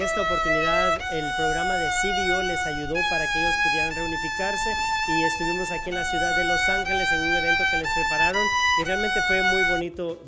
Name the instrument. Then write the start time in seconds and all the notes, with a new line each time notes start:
violin
0.00 E5
0.99 F#5
2.94 G#5
3.90 A5
5.91 F#5
6.84 G5
7.83 A5
8.33 B5
8.85 F#5